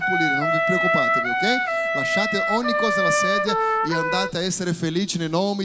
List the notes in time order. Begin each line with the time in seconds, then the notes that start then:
0.00 F#5
0.41 E5
1.24 F#5
1.67 E5
2.63 D5
3.47 A4
3.90 B4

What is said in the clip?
a pulire, non vi preoccupatevi, ok? Lasciate ogni cosa nella sedia e andate a essere felici nel nome